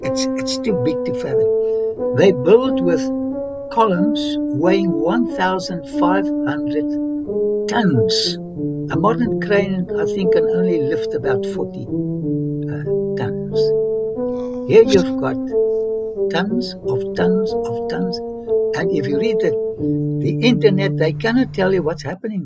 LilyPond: \new Staff \with { instrumentName = "tuba" } { \time 4/4 \tempo 4 = 91 c'4 b4 a4 b4 | c'4 cis'4 d'4 e'4 | cis'4 d'2 gis4 | a8 f8 d8 e8 f8 fis8 gis8 a8~ |
a4 g8 fis8 e8 d4 g8~ | g8 a4 b4 c'4 a8~ | a8 g8 fis8 g8 a8 ais4. | a8 g8 a4 d2 | }